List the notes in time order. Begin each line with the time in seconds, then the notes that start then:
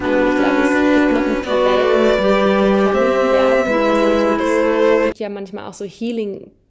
0.00 B3 D4 F#4 B4
0.36 C#4
0.72 D4
1.11 C#4
1.43 B3 F#4 B4 D5
1.80 A3
2.18 G3 G4
2.92 C4 C5 E5
3.63 G#3 E4 B4
4.38 A3 A4 C5